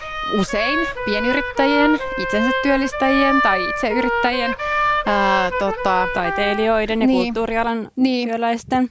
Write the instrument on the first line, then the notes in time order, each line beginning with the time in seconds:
oboe
0.00 D#5
0.47 C#5
0.95 B4
1.55 A#4
1.99 C5
2.91 D5
3.89 A#4
4.31 C5
4.58 D5
5.04 C5
5.50 B4
5.66 A4
5.76 B4
6.22 G4